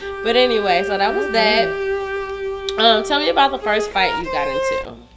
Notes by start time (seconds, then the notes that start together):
0.00 G4
3.60 G#4
3.93 A#4
4.24 C5